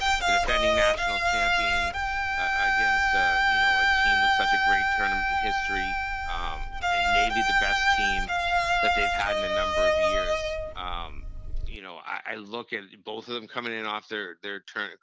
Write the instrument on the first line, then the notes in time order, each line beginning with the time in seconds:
violin
0.00 G5
0.21 F5
0.47 D#5
0.97 F5
1.93 G5
6.81 F5
7.29 G5
8.27 F5
9.25 D#5